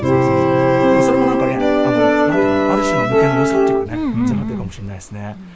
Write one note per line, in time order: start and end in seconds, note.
0.00 0.78 C3
0.00 1.54 E4
0.00 1.94 G4
0.00 1.56 C5
0.81 1.58 C4
1.55 2.32 B3
1.55 3.06 D4
1.55 2.30 D5
1.94 2.32 A4
2.30 3.09 G3
2.30 3.08 B4
2.30 3.84 E5
3.06 3.87 A3
3.06 3.83 C#4
3.06 3.46 A4
3.49 3.88 G4